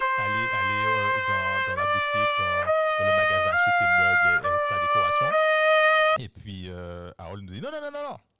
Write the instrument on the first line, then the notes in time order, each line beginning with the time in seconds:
trumpet
0.00 C5
1.76 D5
2.66 D#5
3.51 F5
4.43 D5
5.31 D#5